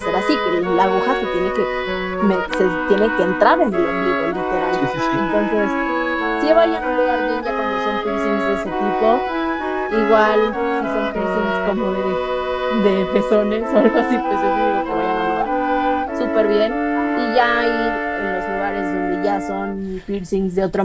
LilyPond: <<
  \new Staff \with { instrumentName = "flute" } { \time 4/4 \tempo 4 = 97 dis''4 fis''4 dis''4 cis''8. dis''16 | b'2 e''4 fis''4 | gis''2 fis''2 | gis''4 e''4 fis''4 gis''4~ |
gis''4 fis''8 e''8 dis''8 e''8 dis''4~ | dis''2 e''8 fis''8 g''4 | fis''4 g''4 e''4 f''4~ | f''1 | }
  \new Staff \with { instrumentName = "oboe" } { \time 4/4 b'4 cis''4. b'4 ais'8 | fis'2 cis''4 b'4~ | b'4 cis''2 b'4 | dis''4 cis''4 b'2 |
e''8 dis''8 cis''8 b'8 ais'4 b'4~ | b'2 a'4 b'4 | c''4 b'4 a'2~ | a'1 | }
  \new Staff \with { instrumentName = "clarinet" } { \time 4/4 gis'4 fis'2. | dis'2 gis'4 fis'4 | e'2. dis'4 | gis'2 fis'4 e'8 fis'8 |
gis'4 cis'4 fis'2~ | fis'2 e'2~ | e'4 d'4 e'4 d'4~ | d'1 | }
  \new Staff \with { instrumentName = "bassoon" } { \time 4/4 gis4 ais4 b4 fis4 | b2 cis'4 dis'4 | e'8 dis'8 cis'8 b8 a4 b4 | c'4 cis'4 dis'4 e'8 dis'8 |
cis'8 b8 ais8 gis8 fis4 b4~ | b2 c'4 b4 | a4 b4 cis'4 d'4~ | d'1 | }
>>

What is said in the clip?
ser así, que la aguja te tiene que, me- se tiene que entrar en el ombligo, literal. Sí, sí, sí. Entonces, si vayan a un lugar bien ya cuando son piercings de ese tipo, igual si son piercings como de, de pezones o algo así, pues yo sí digo que vayan a un lugar súper bien. Y ya ir en los lugares donde ya son piercings de otro